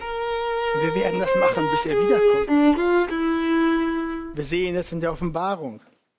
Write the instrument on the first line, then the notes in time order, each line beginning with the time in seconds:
violin
0.00 A#4
1.24 C5
1.54 A#4
1.89 G#4
2.47 D4
2.76 F4
3.09 E4